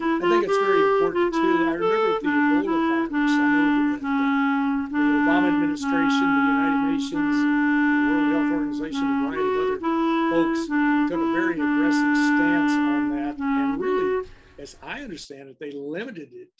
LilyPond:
\new Staff \with { instrumentName = "clarinet" } { \time 4/4 \tempo 4 = 135 e'8 f'8 g'4. f'8 e'4 | a'4 d'4 e'4 d'4~ | d'4 cis'2 d'4~ | d'4 cis'2. |
d'1 | cis'4 fis'4 e'2 | d'4 e'4 d'2~ | d'2 cis'4 fis'4 | }